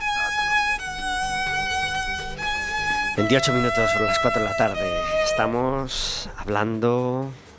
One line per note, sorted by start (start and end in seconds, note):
0.00 0.78 G#5
0.78 2.36 F#5
2.37 3.16 G#5
3.17 4.74 E5
4.74 5.53 D#5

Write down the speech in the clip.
Ata logo. 28 minutos sobre las 4 de la tarde. Estamos hablando